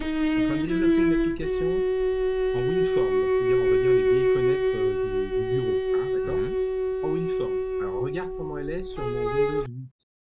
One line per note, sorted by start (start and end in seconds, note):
0.00 0.67 D#4
0.69 1.38 E4
1.41 8.96 F#4
8.96 9.65 G#4